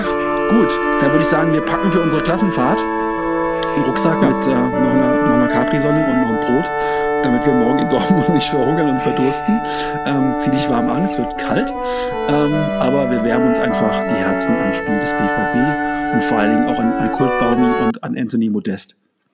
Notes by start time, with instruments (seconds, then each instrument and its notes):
0.00 bassoon D3, clarinet F4, oboe A4, flute D5
0.80 bassoon D4
1.56 bassoon G#3, clarinet E4, oboe B4
2.35 bassoon A3, oboe A4, flute C#5
3.15 bassoon E3
3.92 bassoon G3
4.69 bassoon F#3, clarinet D4, flute D5
5.08 bassoon D3
5.48 bassoon A3, flute E5
5.86 clarinet C#4
6.24 bassoon D3, clarinet D4, flute F#5
10.16 bassoon D4
11.34 bassoon C#4
11.68 bassoon B3, oboe B4
12.10 bassoon A3
12.49 bassoon G3, flute E5
13.25 bassoon A3, clarinet C#4, oboe A4
13.66 bassoon G3, clarinet B3
14.04 bassoon F#3, clarinet C#4
14.44 bassoon E3
14.83 bassoon D3, clarinet D4, flute F#5
16.38 bassoon D4
16.77 bassoon C#4, clarinet E4
17.15 bassoon B3, clarinet F#4, oboe D5
17.55 bassoon A3, oboe C#5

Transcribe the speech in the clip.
Gut, dann würde ich sagen, wir packen für unsere Klassenfahrt einen Rucksack ja. mit äh, noch einer, noch einer Capri-Sonne und noch einem Brot, damit wir morgen in Dortmund nicht verhungern und verdursten. Ähm, zieh dich warm an, es wird kalt. Ähm, aber wir wärmen uns einfach die Herzen am Spiel des BVB und vor allen Dingen auch an, an Kult Baumi und an Anthony Modest.